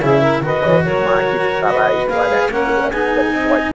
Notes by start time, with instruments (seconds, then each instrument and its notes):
0.00 double bass C#3, cello E4, saxophone G#4, clarinet E5
0.20 saxophone A#4
0.41 double bass D#3, cello F#4, saxophone B4, clarinet D#5
0.66 double bass E3
0.84 double bass F#3, saxophone A#4, clarinet C#5
1.66 double bass B3, saxophone B4, clarinet D#5
2.07 double bass A#3, cello G#4, clarinet F5
2.28 double bass G#3
2.49 double bass A#3, cello C#4, saxophone A#4, clarinet F#5
2.90 double bass B3, cello D#4, saxophone G#4, clarinet G#5
3.31 double bass C4, saxophone D#5